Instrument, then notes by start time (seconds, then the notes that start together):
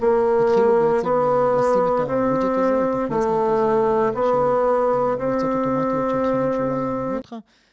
bassoon
0.00 A#3
1.03 B3
2.07 C4
3.09 A3
4.14 B3
5.18 C4